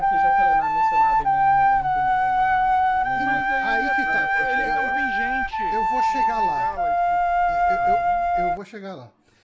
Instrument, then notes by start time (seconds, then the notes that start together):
flute
0.00 G5
0.61 A5
1.24 G5
1.82 F#5
3.04 G5
5.51 A5
6.76 F5